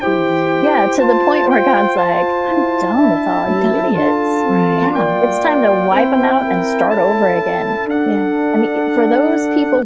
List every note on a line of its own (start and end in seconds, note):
0.00 0.98 E4
0.00 1.00 G4
0.00 2.95 C5
0.00 0.98 G5
0.98 2.46 F4
0.98 2.97 F4
0.98 1.49 A5
1.50 1.97 G5
1.97 4.92 A5
2.48 2.93 E4
2.93 3.42 D4
2.93 3.94 E4
2.93 3.93 E5
3.44 3.94 C#4
3.94 4.44 D4
3.94 5.90 F4
3.94 4.93 A4
4.44 4.92 C4
4.92 5.90 A#3
4.92 5.91 D5
4.92 6.90 G5
5.91 6.87 C4
5.91 7.89 E4
5.91 6.40 C5
6.44 6.88 A#4
6.87 7.84 C#4
6.87 9.83 A4
6.87 7.88 A5
7.84 9.81 D4
7.84 9.83 D4
7.84 9.83 F#5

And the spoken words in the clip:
Yeah, to the point where God's like, I'm done with all you Done. idiots. Right. Yeah, It's time to wipe them out and start over again. yeah, I mean, for those people